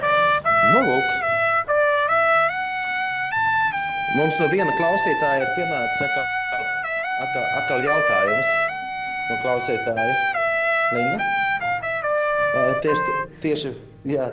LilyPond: \new Staff \with { instrumentName = "trumpet" } { \time 4/4 \tempo 4 = 145 d''4 e''4 fis''4 e''4 | d''4 e''4 fis''2 | a''4 g''2 a''4~ | a''4 fis''2.~ |
fis''8 e''8 fis''2 d''4 | e''4 fis''2. | g''4 e''4. f''8 g''4 | f''8 e''8 d''2 c''4 | }